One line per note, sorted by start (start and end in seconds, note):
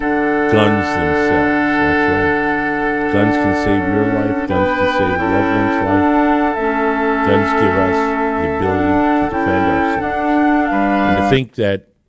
0.00 3.10 D3
0.00 5.16 D4
0.00 4.48 A4
0.00 4.47 F#5
3.11 3.78 D4
3.78 4.47 C#4
4.47 5.16 B3
4.47 5.18 B4
4.47 5.85 G5
5.16 5.85 C#4
5.16 5.85 E4
5.16 10.70 A4
5.85 6.54 D4
5.85 6.55 D4
5.85 6.54 F#5
6.54 8.62 A3
6.54 8.65 C#4
6.54 8.61 E5
8.61 9.29 D4
8.61 9.30 D4
8.61 9.30 F#5
9.29 9.98 C#4
9.29 9.98 E4
9.29 10.00 G5
9.98 11.36 D4
9.98 10.69 D4
9.98 10.66 F#5
10.66 11.37 G3
10.66 11.37 B4
10.66 11.35 F5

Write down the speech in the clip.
guns themselves. That's right. Guns can save your life, guns can save a loved one's life. Guns give us the ability to defend ourselves. And to think that